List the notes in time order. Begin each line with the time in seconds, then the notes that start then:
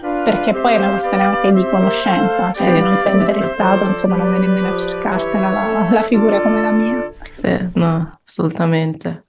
0.00 D4 F4 B4 F5
0.49 C4 G4 C5 E5
0.78 F5
1.01 B3 D5
1.51 C4 C5 E5
1.79 A#3
2.03 A3 A4 F5
2.53 B3 G4 D5 G5
2.80 F5
3.03 C4 E5
3.31 C5
3.55 F3 A4 D5
4.06 G3 G4 B4
4.60 F3
5.07 E3 C#5 E5
5.59 A3 A4
6.10 D3 F4 A4 D5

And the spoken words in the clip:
perché poi è una questione anche di conoscenza, se sì, non sei interessato, sì. insomma, non vai nemmeno a cercartela la, la, figura come la mia. Sì, no, assolutamente.